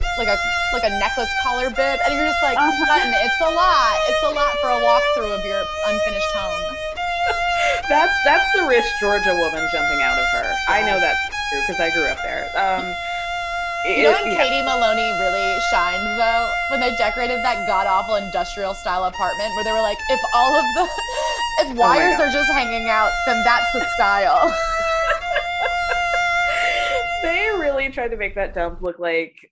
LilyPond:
\new Staff \with { instrumentName = "violin" } { \time 4/4 \tempo 4 = 69 f''4 g''4 f''4 g''4 | dis''4 d''4 dis''2 | f''4 g''4 gis''4 f''4 | g''4 gis''8 g''8 f''2~ |
f''1~ | f''2 ais''4 a''4 | ais''4 a''8 g''8 f''2 | e''4 f''2. | }